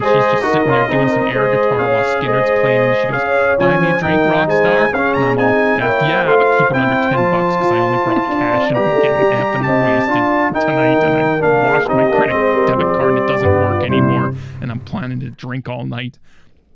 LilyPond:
<<
  \new Staff \with { instrumentName = "trumpet" } { \time 4/4 \tempo 4 = 134 dis''1 | f''4 dis''2 f''4 | gis''4 g''4 gis''4 f''8 ais''8 | gis''4 g''4 f''4 g''4 |
a''2.~ a''8 ais''8~ | ais''4. a''2 g''8~ | g''4. f''4 dis''4.~ | dis''8 d''2~ d''8 c''4 | }
  \new Staff \with { instrumentName = "horn" } { \time 4/4 c''4 ais'4 gis'8 ais'8 c''4 | cis''4 c''2 cis''4~ | cis''8 c''8 ais'4 c''4 gis'4~ | gis'4 cis''8 c''2~ c''8~ |
c''2~ c''8 d''4.~ | d''4. dis''4 d''4 ais'8~ | ais'2 gis'8 g'4 c''8 | ais'8 gis'8 g'4. f'8 e'4 | }
  \new Staff \with { instrumentName = "trombone" } { \time 4/4 gis'4 fis'8 f'8 dis'4 gis'4~ | gis'1 | cis'4 dis'2 cis'4 | dis'4 e'4 f'4 e'4 |
f'2.~ f'8 g'8~ | g'2~ g'8 f'4 dis'8~ | dis'4. d'4 dis'8 d'8 c'8~ | c'2 b4 g4 | }
  \new Staff \with { instrumentName = "tuba" } { \time 4/4 gis4 dis'8 cis'8 c'4 gis4 | cis'4 gis2 cis'4 | f4 dis4 gis4 cis'4 | c'4 ais4 a4 c'4 |
f4 f'4 e'8 d'8 c'8 b8 | a8 g4 c'4 d'4 dis'8~ | dis'8 dis4 ais4 c'8 ais8 gis8 | g8 f8 g4 g,4 c4 | }
>>